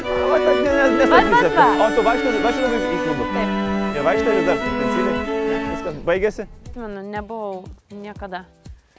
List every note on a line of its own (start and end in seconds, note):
0.00 0.65 B3
0.00 0.68 F#4
0.00 0.66 B4
0.00 0.69 D5
0.66 1.33 C#4
0.66 1.32 E4
0.66 2.61 A4
0.66 1.34 E5
1.32 3.93 D4
1.32 1.99 D4
1.32 3.29 F#5
1.99 2.64 C#4
2.62 3.29 B3
2.62 3.92 B4
3.29 3.94 G3
3.29 5.93 E5
3.94 4.59 A3
3.94 4.60 C#4
3.94 4.59 A4
4.59 5.28 G#3
4.59 5.24 B3
4.59 5.24 B4
5.24 5.93 A3
5.24 5.90 C#4
5.24 5.90 A4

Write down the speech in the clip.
A, va, apie nes, nesakysiu. vat, Apie... va. O tu vaikštai į klubus. Taip. Ir vaikštai vis dar intensyviai. Ne, viskas baigėsi. Manu, nebuvau niekada.